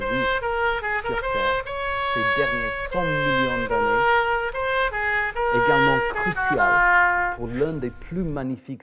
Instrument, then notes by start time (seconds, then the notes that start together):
oboe
0.00 C5
0.41 A#4
0.81 G#4
1.03 A#4
1.21 C5
1.65 C#5
2.91 C5
3.69 A#4
4.53 C5
4.91 G#4
5.35 A#4
6.14 G#4
6.35 F#4
6.57 F4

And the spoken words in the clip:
vie sur Terre, ces derniers 100 millions d'années, également crucial pour l'une des plus magnifiques